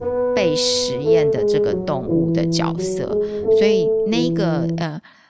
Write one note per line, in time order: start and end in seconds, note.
0.00 1.04 B3
1.04 1.34 A3
1.34 1.69 G#3
1.70 2.04 F#3
2.08 2.76 E3
2.76 3.08 F#3
3.08 3.43 G#3
3.44 4.11 A3
4.11 4.80 E3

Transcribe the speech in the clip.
被实验的这个动物的角色，所以那个呃，